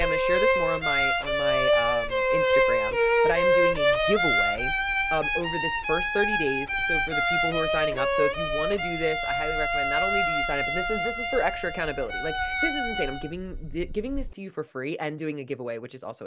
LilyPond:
\new Staff \with { instrumentName = "violin" } { \time 4/4 \tempo 4 = 144 c''2 f''4 d''4~ | d''4 c''2 ais'4 | c''4 d''8 dis''8 f''4 g''4~ | g''8 gis''8 ais''4 gis''2 |
g''4 f''4 dis''4 cis''4 | dis''4 f''2.~ | f''1~ | f''4 fis''2. | }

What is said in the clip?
I'm going to share this more on my on my um Instagram but I am doing a giveaway um, over this first 30 days. So for the people who are signing up, so if you want to do this, I highly recommend not only do you sign up, and this is this is for extra accountability. Like this is insane. I'm giving giving this to you for free and doing a giveaway, which is also